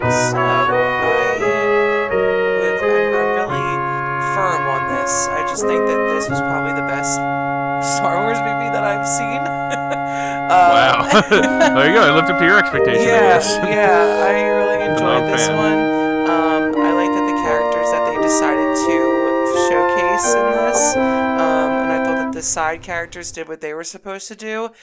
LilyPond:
<<
  \new Staff \with { instrumentName = "trumpet" } { \time 4/4 \tempo 4 = 86 b'8 cis''8 dis''4 e''4 dis''4~ | dis''4 cis''2. | dis''4 f''2.~ | f''1~ |
f''16 fis''4 f''4 dis''4 gis''8.~ | gis''4~ gis''16 g''2~ g''8. | ais''1 | a''4 g''2. | }
  \new Staff \with { instrumentName = "horn" } { \time 4/4 fis'4 b'4 cis''2 | c''4 gis'2.~ | gis'1~ | gis'1~ |
gis'2~ gis'16 ais'4 gis'8.~ | gis'16 b'4 ais'2~ ais'8.~ | ais'4 d''4 dis''8 cis''8 c''4~ | c''4 d''4 c''2 | }
  \new Staff \with { instrumentName = "trombone" } { \time 4/4 dis'8 e'8 fis'4 gis'4 ais'4 | gis'8 fis'8 f'2. | c'4 cis'2.~ | cis'1~ |
cis'16 dis'4 cis'4 ais4 dis'8.~ | dis'1 | f'2 g'2~ | g'16 f'4~ f'16 e'16 d'16 e'2 | }
  \new Staff \with { instrumentName = "tuba" } { \time 4/4 b,4 b8 ais8 gis4 fis4 | gis4 cis2 cis'4 | gis4 cis2.~ | cis2.~ cis16 cis'8.~ |
cis'16 c'4 cis'4 g4 gis8.~ | gis4~ gis16 dis4 dis'4.~ dis'16 | d'4 ais4 dis'4 e'4 | f'4 ais4 c'2 | }
>>